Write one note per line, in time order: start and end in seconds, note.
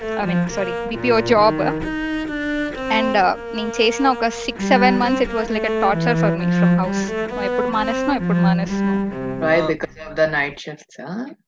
0.00 0.23 A3
0.25 0.48 F3
0.48 0.93 A#3
0.93 1.36 A#2
1.36 1.81 D#3
1.83 2.27 D#4
2.27 2.73 D4
2.75 3.18 C4
3.18 4.55 A#3
4.58 5.01 G3
5.01 5.24 C4
5.25 5.48 A#3
5.48 5.93 A3
5.93 6.38 E3
6.38 6.83 F3
6.85 7.07 G3
7.07 7.29 A3
7.29 7.73 B3
7.73 8.18 C4
8.19 8.64 F3
8.68 9.10 G3
9.10 9.55 C3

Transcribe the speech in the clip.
I mean sorry hmm. BPO job. And నేను చేసిన ఒక 6, 7 months it was like a torture for me from house. నువ్వు ఎప్పుడు మానేస్తున్నావు? ఎప్పుడు మానేస్తున్నావు? Why? Oh! Because of the night shifts, huh?